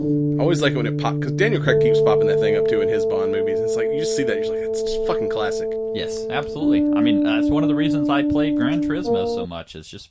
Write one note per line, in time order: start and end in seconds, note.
0.00 1.64 D3
1.65 6.58 A3
6.58 9.04 D4
9.04 9.45 A#3